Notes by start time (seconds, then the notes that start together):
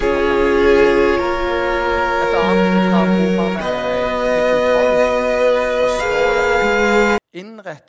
0.00 C#4 F4 G#4 C#5
1.18 A#3 A#4
2.40 F#3 F#4
3.60 B3 B4 D#5
5.99 A#3 G#4 F5
6.61 G#3